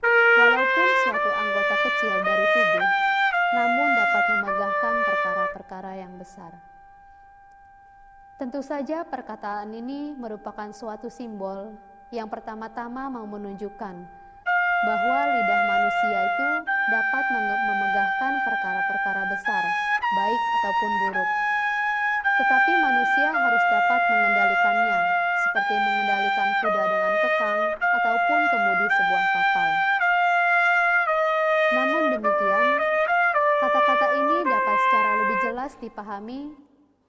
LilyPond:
\new Staff \with { instrumentName = "trumpet" } { \time 4/4 \tempo 4 = 54 ais'8 c''8 d''4 dis''8 g''8 f''4 | d''4 g''2.~ | g''1~ | g''4 f''2 g''4~ |
g''4. gis''8 ais''4 gis''4 | g''4 f''2 g''4 | dis''4 f''4 g''4 f''4 | dis''4 d''8 dis''16 f''16 d''4 c''4 | }